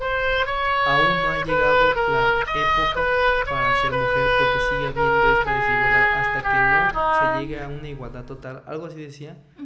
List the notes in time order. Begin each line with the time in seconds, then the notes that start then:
0.00 C5
0.46 C#5
1.47 B4
1.95 A#4
2.46 D#5
2.95 B4
3.46 C#5
3.91 B4
4.95 A#4
5.45 G#4
6.43 G4
6.93 D#4